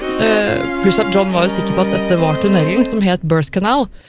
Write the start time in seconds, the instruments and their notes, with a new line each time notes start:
0.00 cello C4, viola D#4, violin F#4 D#5
0.43 cello C#4, viola C#4, violin F4 F5
1.30 cello G3, violin A#4 D#5
2.14 cello A3, viola C4, violin C5